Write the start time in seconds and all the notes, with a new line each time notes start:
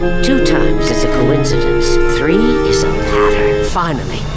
0.00 F3 F4 G#4 C5
0.38 D#3
0.75 C#3 D#4 D#5
1.12 C3
1.49 C#3 F4 A#4
2.23 D#3 D#4 G4
2.95 G#3 G#4 C5